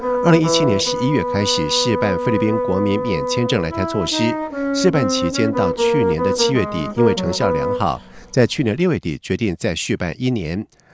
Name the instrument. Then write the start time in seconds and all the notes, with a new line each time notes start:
bassoon
0.00 B3
0.42 E3
0.84 B3
3.69 E4
4.11 D#4
4.51 C#4
4.91 C4
5.32 C#4
5.52 B3
5.77 A#3
6.16 B3
6.37 A#3
6.53 G#3
6.96 A#3
7.16 F#3
7.38 B3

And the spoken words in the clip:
二零一七年十一月开始试办菲律宾国民免签证来台措施。试办期间到去年的七月底，因为成效良好，在去年六月底决定再续办一年。